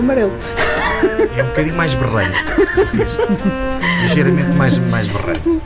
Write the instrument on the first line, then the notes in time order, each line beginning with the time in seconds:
cello
0.01 A#2
0.40 A#3
0.87 A3
1.26 A#3
1.69 C4
2.13 D4
2.37 D#4
2.52 F4
2.97 A#3
3.39 C4
3.81 F3